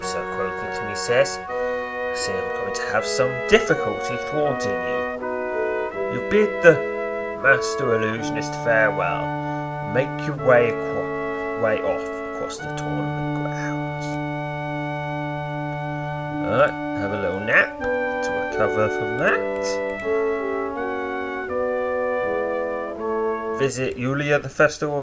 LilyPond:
<<
  \new Staff \with { instrumentName = "trumpet" } { \time 4/4 \tempo 4 = 81 cis''2 dis''2 | e''4 fis''4 dis''4 b'4 | e''2 cis''4 fis''4~ | fis''2 e''2~ |
e''4 fis''2.~ | fis''1 | g''4 fis''4 e''2 | fis''4 d''2 cis''4 | }
  \new Staff \with { instrumentName = "horn" } { \time 4/4 ais'2 b'2~ | b'4 cis''4 b'4 fis'4 | b'2 a'2~ | a'1~ |
a'1~ | a'1 | b'4 fis'4 b'4 a'8 g'8 | fis'2 e'2 | }
  \new Staff \with { instrumentName = "trombone" } { \time 4/4 fis'1 | gis'4 fis'2 dis'4 | e'2. d'4~ | d'2 cis'2~ |
cis'4 d'2.~ | d'1~ | d'2. cis'4~ | cis'4 b2 a4 | }
  \new Staff \with { instrumentName = "tuba" } { \time 4/4 fis2 b4 ais4 | gis4 ais4 b4. a8 | g4 gis4 a4 d4~ | d2 a2~ |
a4 d2.~ | d2 d'4 cis'4 | b4 a4 g4 a4 | ais4 b4 gis4 a4 | }
>>